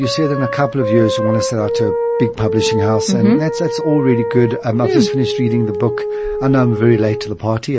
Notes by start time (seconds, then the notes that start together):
0.00 C#5
0.78 C5
1.57 A#4
2.36 A4
3.09 A#4
4.68 G#4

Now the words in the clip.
You said in a couple of years you want to set out to big publishing house, and that's that's all really good. Um, I've just finished reading the book. I know I'm very late to the party.